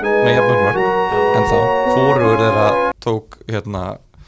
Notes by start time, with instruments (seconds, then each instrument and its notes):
0.00 tuba G#3, trombone D#4, horn B4, trumpet G#5
0.37 trombone F4
0.72 tuba F#3, trombone F#4, horn A#4, trumpet A#5
1.09 tuba G#3, horn B4
1.48 tuba A#3, horn C#5
1.84 tuba B3
2.18 tuba C#4, trombone F4, trumpet G#5
2.57 horn B4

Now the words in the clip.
með jafn mörgum mörg en þá, hvorugur þeirra tók hérna